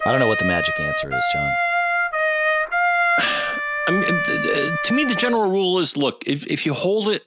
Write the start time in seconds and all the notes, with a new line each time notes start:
0.00 D#5
1.11 F5
2.12 D#5
2.71 F5
3.22 D5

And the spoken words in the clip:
I don't know what the magic answer is, John. I mean, uh, to me, the general rule is: look, if, if you hold it